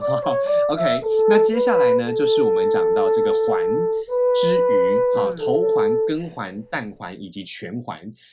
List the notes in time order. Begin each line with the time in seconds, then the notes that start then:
0.00 D5
0.23 C#5
0.46 D5
0.76 E5
1.02 A4
1.53 B4
2.04 A4
4.08 B4
5.38 A4